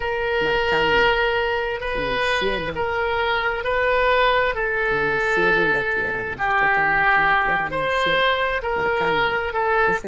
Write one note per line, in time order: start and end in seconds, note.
0.00 1.80 A#4
1.80 2.71 B4
2.75 3.64 A#4
3.64 4.55 B4
4.55 6.36 A4
6.38 7.70 G4
7.70 8.61 C5
8.62 9.53 A#4
9.53 9.98 A4